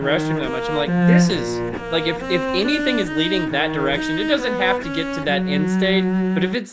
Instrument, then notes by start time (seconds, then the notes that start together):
cello
0.01 D#3
0.44 A#3
0.87 F3
1.28 A#2
1.77 A#3
2.20 C4
2.62 D4
3.06 D#4
3.50 D#3
3.95 D#4
4.38 B3
4.82 C#4
5.27 F#3